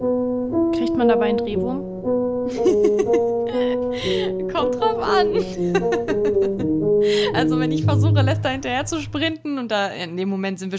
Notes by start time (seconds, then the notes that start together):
0.00 B3
0.52 E4
0.99 A#3
1.53 F#3
2.04 B3
2.56 A#3
2.66 G#3
3.05 A#3
3.52 B3
4.03 F#3
4.58 B3
4.79 A#3
5.05 G#3
5.32 F#3
5.57 F3
5.81 A#3
6.08 G#3
6.32 G3
6.59 D#3
6.80 G#3
7.32 D#3
7.82 G#2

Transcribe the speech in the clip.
Kriegt man dabei einen Drehwurm? Kommt drauf an. Also wenn ich versuche, Lester hinterher zu sprinten und da in dem Moment sind wir